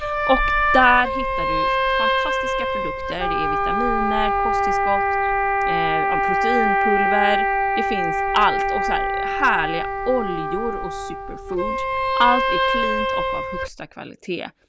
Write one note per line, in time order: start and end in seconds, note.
0.00 1.03 D5
1.03 3.14 C5
3.18 11.56 G4
11.56 13.67 C5